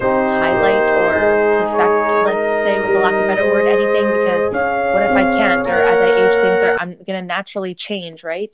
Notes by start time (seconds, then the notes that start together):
0.00 C4 D#4 G4 C5
0.57 A#3
1.13 G#3 G#4
1.72 C#5
2.25 A#4 D#5
2.86 G3
3.36 G#3 G#4 C5
4.51 C#4 C#5 F5
5.09 C4
5.64 A#3 A#4 F#5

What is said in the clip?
highlight or perfect let's say with a lack of better word anything because what if i can't or as i age things are i'm gonna naturally change right